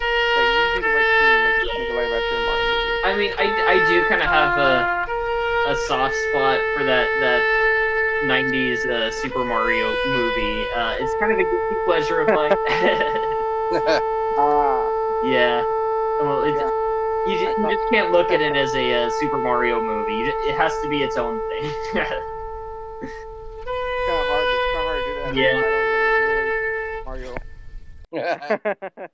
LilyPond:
\new Staff \with { instrumentName = "oboe" } { \time 4/4 \tempo 4 = 71 ais'4 a'4 ais'2 | a'4 f'4 ais'4 a'4~ | a'2. b'4~ | b'4 a'2.~ |
a'1~ | a'1~ | a'1 | b'2 a'2 | }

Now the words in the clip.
like you just need the right team to make Yeah. make a live action Mario movie. I mean, I, I do kind of have a a soft spot for that that '90s uh, Super Mario movie. Uh, it's kind of a guilty pleasure of mine. Ah, yeah. Well, it's, Yeah. you just, you just can't look at it as a uh, Super Mario movie. You- It has to be its own thing. it's kind of hard. It's kind of hard to do that. Yeah. When the title literally, literally Mario.